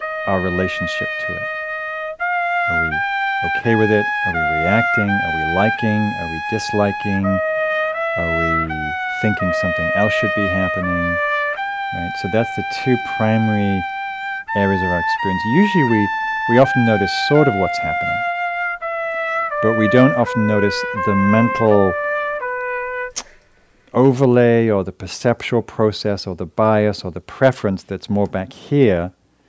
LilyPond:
\new Staff \with { instrumentName = "trumpet" } { \time 4/4 \tempo 4 = 83 dis''2. f''4 | g''4 gis''4 f''4 g''4 | gis''2 dis''4 e''4 | fis''4 dis''2 d''4 |
g''1 | a''4 ais''4 a''4 g''4 | f''2 e''4 d''4 | b'4 c''4 d''4 b'4 | }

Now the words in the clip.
our relationship to it. Are we okay with it? Are we reacting? Are we liking? Are we disliking? Are we thinking something else should be happening? Right? So that's the two primary areas of our experience. Usually we, we often notice sort of what's happening, but we don't often notice the mental overlay or the perceptual process or the bias or the preference that's more back here